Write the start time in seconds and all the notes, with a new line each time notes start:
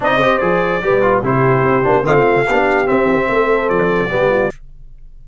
0.00 C4 D#4 D5 D#5
0.21 G4 C5
0.37 F3 G#4 D5
0.82 G3 G4 B4
1.02 F4
1.22 C3 E4 G4 C5
1.62 C4
1.83 A#3 D4
2.03 A3 C4 F4 F5
2.46 B3 D4 G4
2.86 C4 E5
3.28 A3 A4
3.69 F3 D5
4.10 G3 B3 G4
4.30 F4